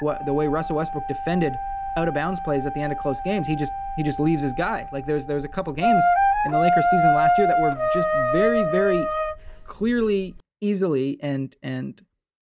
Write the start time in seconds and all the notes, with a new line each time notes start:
0.00 G5
5.79 F5
6.14 G5
6.31 G#5
6.50 F5
7.75 D#5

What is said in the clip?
What the way Russell Westbrook defended out of bounds plays at the end of close games. He just he just leaves his guy. Like there's there's a couple games in the Lakers season last year that were just very very clearly easily and and